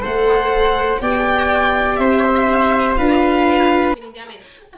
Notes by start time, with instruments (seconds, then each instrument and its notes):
0.00 tuba A3, viola A4, flute C5, violin F#5
1.00 tuba B3, viola G4, flute D5, violin G5
1.96 tuba C4, flute C5, violin E5
2.96 tuba D4, viola F4, flute B4, violin F5